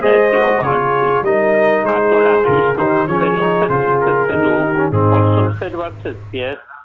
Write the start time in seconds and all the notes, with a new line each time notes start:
0.00 G#3 G#4 C5 D#5
0.31 F#4
0.61 C#3 F4 G#4 C#5
1.22 G3 D#4 A#4 D#5
1.83 G#3 G#4 C5
2.43 C#3 F4 A#4
2.76 D#3 D#4 G4 C5
3.06 F3 C#4 G#4 C#5
3.40 D#4
3.69 C#3 F4 C5
4.00 A#4
4.29 D#3 D#4
4.61 G4
4.77 C#4
4.91 G#2 C4 D#4 G#4